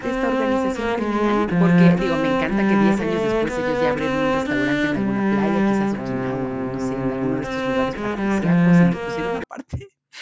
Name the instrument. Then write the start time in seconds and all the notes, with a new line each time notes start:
cello
0.02 C4
0.75 A#3
0.98 G#3
1.50 F3
1.98 C4
2.49 G3
2.98 A3
3.48 B3
3.98 C4
4.45 D4
4.95 G3
5.96 C3
7.43 C4
7.96 G#3
8.17 G3
8.43 F3
8.92 A#3